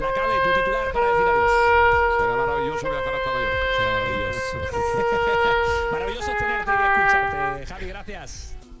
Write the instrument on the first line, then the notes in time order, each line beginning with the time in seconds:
oboe
0.00 C5
0.94 A#4
2.84 C5
4.71 A#4
6.19 G#4
6.66 G4